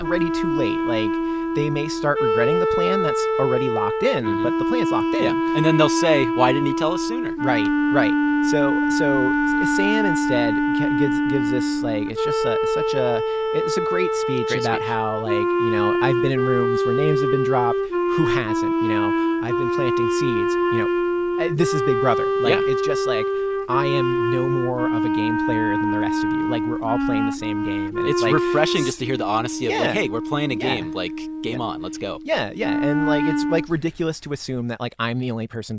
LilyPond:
\new Staff \with { instrumentName = "clarinet" } { \time 4/4 \tempo 4 = 57 e'2 a'2 | e'2. d'4~ | d'2.~ d'8 a'8~ | a'2~ a'8 f'4 g'8~ |
g'4 f'8 e'4 f'4.~ | f'8 g'2 f'4 dis'8~ | dis'4. cis'8 dis'8 f'4 dis'8~ | dis'2. d'4 | }